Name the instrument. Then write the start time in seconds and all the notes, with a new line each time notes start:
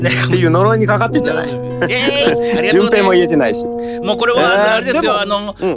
tuba
0.00 B2
1.11 B3
2.19 A#3
4.33 F#3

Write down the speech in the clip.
言えないかも。っていう呪いにかかってんじゃない？順平もね、言えてないし。もうこれはえーあれですよ、でもあの、うん。